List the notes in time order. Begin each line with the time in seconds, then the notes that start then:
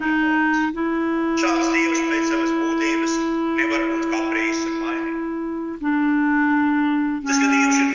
0.00 D#4
0.73 E4
5.80 D4
7.22 C#4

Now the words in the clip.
pret mums. Šāds Dievs pēc savas būtības nevar būt kaprīs un mainīgs. Tas, ka Dievs ir